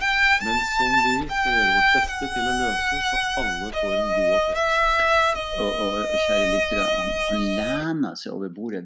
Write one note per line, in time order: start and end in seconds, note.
0.00 0.40 G5
0.40 1.22 A5
1.29 2.07 G5
2.07 3.71 F#5
3.73 4.55 D#5
4.55 5.34 E5
5.34 7.81 D#5